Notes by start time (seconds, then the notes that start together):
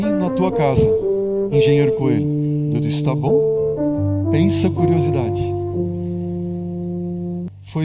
0.02 D4
0.25 C4
0.51 A#3
0.74 A3
1.00 G3
1.51 A3
2.00 D3
3.25 A3
3.76 D4
4.24 E4
4.77 F4
5.73 F3